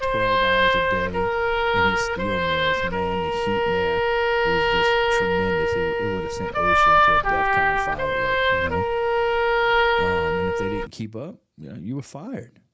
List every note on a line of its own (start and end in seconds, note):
0.00 1.08 C5
1.13 2.18 A#4
2.18 2.90 C5
2.91 6.52 A#4
6.54 7.23 D5
7.23 7.96 G4
7.98 8.69 C5
8.69 10.86 A#4